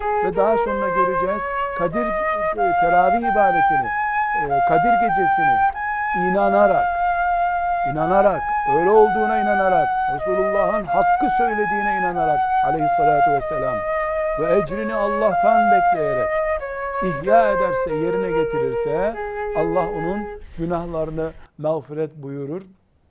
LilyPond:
\new Staff \with { instrumentName = "flute" } { \time 4/4 \tempo 4 = 94 gis'8 ais'8 c''4 cis''4 dis''4 | f''4 g''4 gis''4 f''4 | g''4 gis''4 f''2~ | f''8 fis''8 gis''4 fis''2 |
dis''4 f''8 fis''8 gis''4 fis''4 | f''4 dis''2 cis''4 | f''4 dis''4 cis''4 c''4 | ais'2 gis'2 | }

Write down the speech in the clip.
ve daha sonra göreceğiz Kadir teravih ibadetini, e, Kadir gecesini inanarak inanarak, öyle olduğuna inanarak, Resulullah'ın hakkı söylediğine inanarak aleyhissalatu vesselam ve ecrini Allah'tan bekleyerek ihya ederse, yerine getirirse Allah onun günahlarını mağfiret buyurur